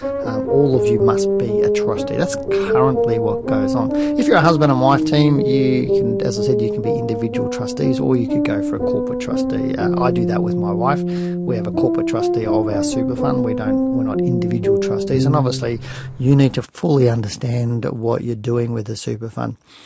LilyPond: \new Staff \with { instrumentName = "tuba" } { \time 4/4 \tempo 4 = 123 cis'8 c'8 ais8 gis8 g4 gis4 | cis'4 g8 a8 ais4 c'4 | d'4 dis'4 dis4 gis4 | g4 gis4 ais4 b4 |
c'4 d'4 b4 c'4 | f1 | e'4 f'8 e'8 d'8 c'8 b4 | c'4 f4 g4 c4 | }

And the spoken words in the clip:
um, all of you must be a trustee. That's currently what goes on. If you're a husband and wife team, you can, as I said, you can be individual trustees, or you could go for a corporate trustee. Uh, I do that with my wife. We have a corporate trustee of our super fund. We don't, we're not individual trustees, and obviously, you need to fully understand what you're doing with the super fund.